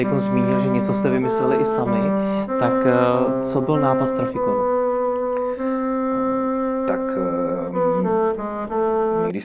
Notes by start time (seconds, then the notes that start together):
0.02 G3
1.21 A3
1.84 G3
2.47 C4
3.09 C3
3.71 C4
4.33 B3
5.56 C4
7.72 B3
8.02 A3
8.37 G#3
8.69 A3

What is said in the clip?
jako zmínil, že něco jste vymysleli i sami, tak eh, co byl nápad Trafikonu? Eh, tak eh, my když